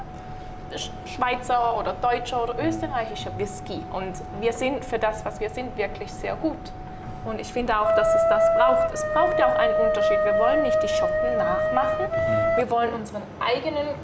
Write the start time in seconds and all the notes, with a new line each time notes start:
0.00 F#5
7.81 E5
8.87 D#5
12.08 E5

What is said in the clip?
Sch- Schweizer oder deutscher oder österreichischer Whisky und wir sind für das, was wir sind, wirklich sehr gut. Und ich finde auch, dass es das braucht. Es braucht ja auch einen Unterschied. Wir wollen nicht die Schotten nachmachen, wir wollen unseren eigenen